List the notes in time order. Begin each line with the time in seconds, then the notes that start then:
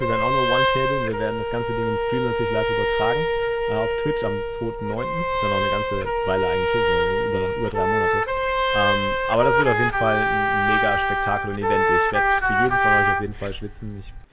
0.00 C5
1.12 A#4
4.97 C5
6.05 A#4
7.73 A4
8.26 C5
9.38 A#4
9.64 G#4
9.92 G4
11.61 A4
12.13 G4
12.41 F#4
12.69 G4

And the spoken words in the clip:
Wir werden auch nur One-Table. Wir werden das ganze Ding im Stream natürlich live übertragen äh, auf Twitch am 2.9. Ist ja noch eine ganze Weile eigentlich hin, sind über noch über drei Monate. Ähm, aber das wird auf jeden Fall ein mega Spektakel und Event. Ich werde für jeden von euch auf jeden Fall schwitzen. Ich,